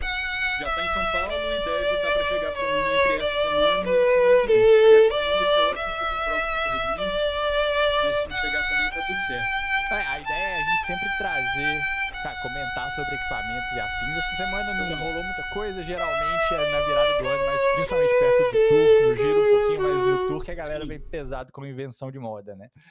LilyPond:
\new Staff \with { instrumentName = "violin" } { \time 4/4 \tempo 4 = 94 fis''4 e''4 d''2 | cis''4 d''4 b'4 a'4 | d''4 e''2 d''4~ | d''4 fis''4 g''2 |
a''4 g''2 fis''4~ | fis''1~ | fis''4 e''4 d''4 cis''4 | b'4 a'4 gis'4 fis'4 | }